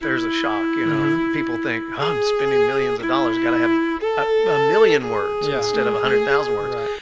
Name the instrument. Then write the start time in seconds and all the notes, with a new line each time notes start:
violin
0.00 E4
1.99 G#4
3.02 E4
4.00 A4
5.01 G#4